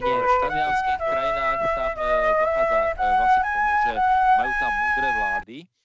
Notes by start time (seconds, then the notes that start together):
0.00 B4
0.48 F#5
0.98 E5
1.96 D#5
2.45 E5
2.96 F#5
3.42 G#5
3.94 F#5
4.42 G#5